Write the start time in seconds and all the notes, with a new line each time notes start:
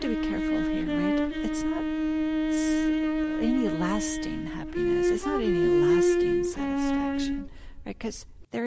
0.00 D#4
0.87 D4
1.31 D#4
4.74 F4
5.21 G4
5.43 F4
6.56 C#4